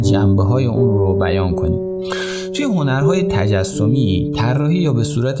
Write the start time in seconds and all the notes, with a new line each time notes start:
0.00 G2
0.74 G3
1.48 F#3
3.00 G3
3.72 D3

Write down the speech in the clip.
جنبه های اون رو بیان کنیم. توی هنرهای تجسمی طراحی یا به صورت